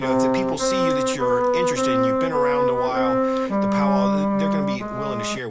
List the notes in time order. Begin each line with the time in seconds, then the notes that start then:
0.00 C3
0.58 C4
1.18 B3
1.75 C4
2.30 B3
2.93 C4
3.49 G3
4.78 G#3